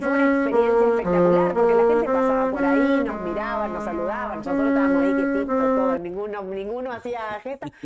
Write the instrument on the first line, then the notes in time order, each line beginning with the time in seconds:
bassoon
0.00 C#4
0.51 A#3
1.03 F3
1.54 A#3
2.05 C4
2.53 C#4
3.07 G#3
4.44 C#4
5.47 C4